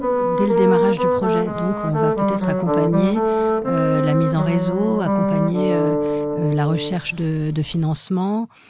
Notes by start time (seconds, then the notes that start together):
0.00 B3
0.47 A#3
0.96 B3
1.20 A3
1.44 G#3
1.92 A3
2.16 G3
2.40 F#3
2.64 D3
2.91 G3
3.13 A3
3.63 C4
4.36 F#3
5.04 G3
5.51 D3